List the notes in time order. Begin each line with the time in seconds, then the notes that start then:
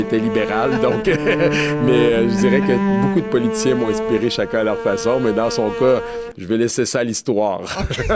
0.00 A3
1.07 D3
2.13 G3
3.17 A3
4.22 A#3